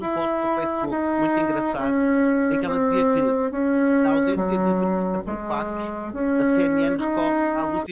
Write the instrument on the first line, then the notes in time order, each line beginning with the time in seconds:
bassoon
0.00 E4
0.90 D#4
1.77 C#4
2.66 C4
3.51 C#4
4.36 F#3
5.26 G#3
6.12 C#4
6.98 D#4